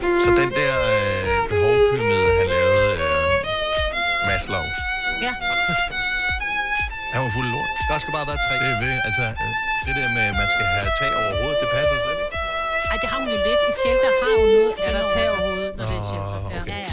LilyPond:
\new Staff \with { instrumentName = "violin" } { \time 4/4 \tempo 4 = 122 f'4 c''4. ais'8 gis'4 | ais'4 c''4 cis''4 dis''4 | f''4 fis''2 f''4 | fis''4 gis''4 a''2~ |
a''4 f''4 g''4 a''4 | g''4 f''4 e''4 d''4~ | d''4 e''2 d''4 | c''4 a'4 d''2 | }